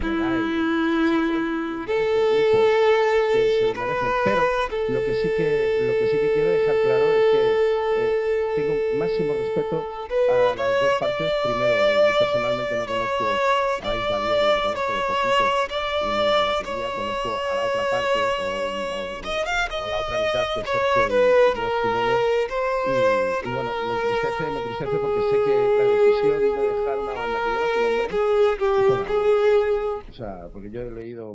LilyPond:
\new Staff \with { instrumentName = "violin" } { \time 4/4 \tempo 4 = 64 e'2 a'2 | b'4 a'2.~ | a'2~ a'8. b'8 cis''8 d''16~ | d''4.~ d''16 cis''4 d''4 cis''16~ |
cis''8. d''4 cis''2~ cis''16~ | cis''8 dis''16 f''16 dis''4 cis''8 b'8 ais'4 | c''4 ais'4. gis'4.~ | gis'4 ais'4 gis'8 g'8 gis'4 | }